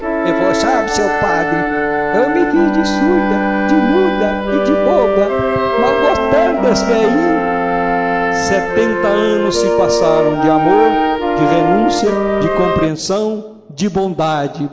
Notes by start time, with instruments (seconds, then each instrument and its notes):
0.00 bassoon C#4, clarinet E4, oboe A4, flute E5
0.83 clarinet D4, bassoon D4, flute F#5
1.70 bassoon D3
2.54 bassoon G3, oboe B4, flute G5
4.43 clarinet G4, flute D5
5.27 bassoon C4, oboe C5, flute E5
5.71 bassoon A#3
6.11 bassoon A3, clarinet C4
6.55 bassoon G3, oboe A#4
6.97 bassoon F3, oboe A4, flute F5
8.68 clarinet F4, flute C5
9.52 bassoon A#3, oboe A#4, flute D5
10.33 clarinet D#4, bassoon D#4, flute G5
11.18 bassoon D4, clarinet F4, flute F5
12.02 bassoon G3, clarinet G4, flute D#5
12.44 bassoon G#3, oboe C5